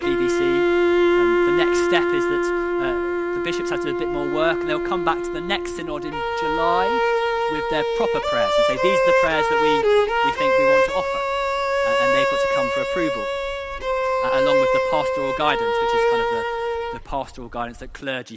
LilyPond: \new Staff \with { instrumentName = "violin" } { \time 4/4 \tempo 4 = 113 f'1~ | f'1~ | f'2.~ f'8 ais'8~ | ais'2.~ ais'8 d''8~ |
d''8 c''4 ais'4 gis'8 ais'8 c''8~ | c''8 cis''2.~ cis''8~ | cis''2 c''2~ | c''4 ais'2. | }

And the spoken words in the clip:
the BBC. Um, the next step is that uh, the bishops have to do a bit more work, and they'll come back to the next synod in July with their proper prayers and say, These are the prayers that we, we think we want to offer. Uh, and they've got to come for approval, uh, along with the pastoral guidance, which is kind of the, the pastoral guidance that clergy